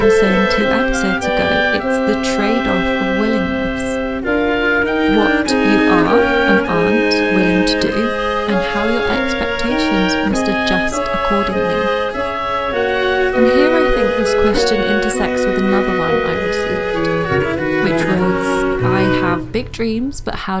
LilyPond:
<<
  \new Staff \with { instrumentName = "oboe" } { \time 4/4 \tempo 4 = 99 e''4. f''8 g''4 e''4~ | e''2. f''4 | g''4 gis''4 g''4 gis''4~ | gis''4 dis''4 f''2 |
g''4 gis''4 e''4 dis''4 | e''4 fis''4 dis''4. e''8 | fis''4 dis''2. | cis''4 b'8 gis'8 ais'4 b'4 | }
  \new Staff \with { instrumentName = "clarinet" } { \time 4/4 c''2 d''4 c''4~ | c''2. ais'4~ | ais'4 gis'4 ais'4 c''4~ | c''2 cis''2~ |
cis''4 dis''4 cis''4 c''4 | cis''2 b'2 | cis''4 b'2.~ | b'8 ais'8 b'4 fis'2 | }
  \new Staff \with { instrumentName = "cello" } { \time 4/4 a'4 g'2.~ | g'2. f'4 | dis'8 d'8 dis'4 cis'4 dis'4~ | dis'4 gis'2 ais'4~ |
ais'4 gis'2.~ | gis'4 fis'2 gis'4 | fis'2. gis'4~ | gis'8 fis'16 e'16 fis'8 e'16 dis'16 cis'4 dis'4 | }
  \new Staff \with { instrumentName = "tuba" } { \time 4/4 a8 b8 c'4 b4 c'4~ | c'2. d'4 | dis'4 c'4 ais4 gis4~ | gis2 cis'4 c'8 ais8 |
dis'4 c'4 cis'4 gis4 | cis'4 ais4 b4 ais8 gis8 | ais4 b4. ais8 gis8 fis8 | e8 cis8 dis8 e8 fis4 b,4 | }
>>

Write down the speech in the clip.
was saying two episodes ago it's the trade off of willingness. What you are and aren't willing to do and how your expectations must adjust accordingly. And here I think this question intersects with another one I received, which was I have big dreams, but how